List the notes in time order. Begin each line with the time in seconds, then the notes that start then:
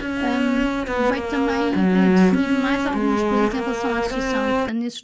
0.00 C#4
0.87 B3
1.14 A#3
1.75 F#3
2.34 C#4
2.93 G#3
3.51 A#3
4.10 C4